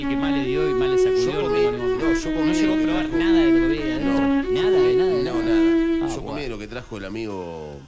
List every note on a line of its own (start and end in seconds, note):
0.00 0.44 C#4
0.44 1.32 F#4
1.32 1.76 G#4
1.77 1.99 F#4
2.00 2.21 E4
2.21 3.10 D#4
3.11 3.77 E4
3.78 4.00 D#4
4.00 4.43 C#4
4.43 5.31 F#4
5.31 6.20 E4